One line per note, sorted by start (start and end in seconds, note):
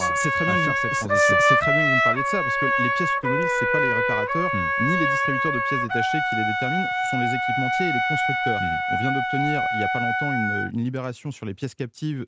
0.00 1.07 C#5
1.09 1.61 D5
1.61 2.14 E5
2.15 3.22 C#5
3.23 4.27 B4
4.27 5.88 C#5
5.89 10.71 F#5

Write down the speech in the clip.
à, très bien faire cette transition C'est très bien que vous me parliez de ça, parce que les pièces automobiles, c'est pas les réparateurs, hmm. ni les distributeurs de pièces détachées qui les déterminent, ce sont les équipementiers et les constructeurs. Hmm. On vient d'obtenir, il n'y a pas longtemps, une, une libération sur les pièces captives,